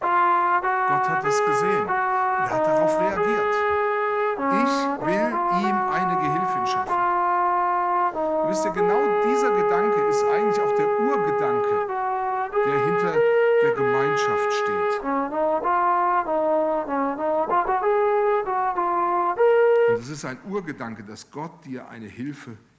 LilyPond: \new Staff \with { instrumentName = "trombone" } { \time 4/4 \tempo 4 = 96 f'4 fis'4 gis'4 fis'4 | dis'4 gis'2 cis'4 | dis'8 f'8 fis'2 f'4~ | f'4 dis'4 gis'2~ |
gis'2. fis'4 | gis'4 ais'4 gis'2 | cis'8 dis'8 f'4 dis'4 cis'8 dis'8 | f'16 fis'16 gis'4 fis'8 f'4 ais'4 | }